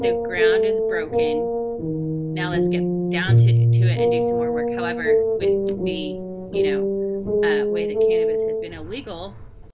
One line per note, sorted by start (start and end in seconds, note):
0.00 0.35 A#3
0.35 1.07 A3
1.11 1.79 A#3
1.79 2.51 D#3
2.52 3.24 F3
3.27 3.96 A#2
3.96 5.04 A#3
5.04 5.40 A3
5.40 5.76 G3
5.79 6.52 F#3
6.53 7.25 G3
7.25 7.94 G#3
7.94 8.66 A3